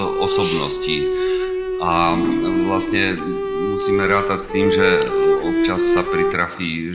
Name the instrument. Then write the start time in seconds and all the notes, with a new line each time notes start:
viola
0.01 G4
0.63 F#4
1.89 E4
3.17 G4
4.49 A4
5.07 G4
5.42 E4
5.75 F4
6.04 G4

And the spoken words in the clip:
osobností. A vlastne musíme rátať s tým, že občas sa pritrafí,